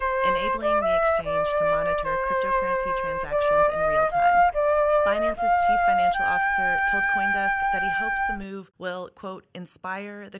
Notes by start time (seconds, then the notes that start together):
0.00 C5
0.61 D5
0.81 E5
1.24 D5
2.03 C5
3.30 D5
3.68 D#5
4.10 F5
4.54 D5
5.13 D#5
5.36 F5
6.13 G5